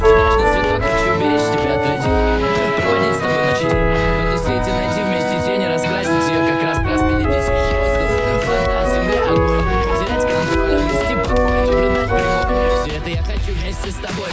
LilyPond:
<<
  \new Staff \with { instrumentName = "trumpet" } { \time 4/4 \tempo 4 = 149 cis''4 d''4 e''4 fis''4~ | fis''2 e''2 | dis''4 e''2 fis''4~ | fis''2. gis''4~ |
gis''4 fis''4 e''2~ | e''2 dis''4 cis''4~ | cis''4 b'2 e''4 | d''4 e''4 fis''4 d''4 | }
  \new Staff \with { instrumentName = "horn" } { \time 4/4 a'4. gis'8 a'2~ | a'4 gis'2 fis'4 | b'1~ | b'1~ |
b'4 c''4 cis''2 | b'4 cis''4. b'4. | ais'4 b'4 g'4 gis'8 ais'8 | b'2 cis''4 b'4 | }
  \new Staff \with { instrumentName = "trombone" } { \time 4/4 e'4 d'4 e'4 d'4~ | d'4 dis'4 e'4 cis'4 | fis'4 gis'2 dis'4~ | dis'2. e'4~ |
e'4 fis'4 gis'2~ | gis'4 fis'4. gis'16 a'16 gis'4 | fis'8 e'8 dis'4 e'2 | fis'4 g'4 fis'2 | }
  \new Staff \with { instrumentName = "tuba" } { \time 4/4 a4 b4 cis'4 d'4 | cis'4 c'4 cis'4 ais4 | b4 e2 b4~ | b2. e'4~ |
e'4 dis'4 cis'2 | gis4 ais4 b4 e4 | fis4 b4 e'8 d'8 cis'4 | b2 ais4 b4 | }
>>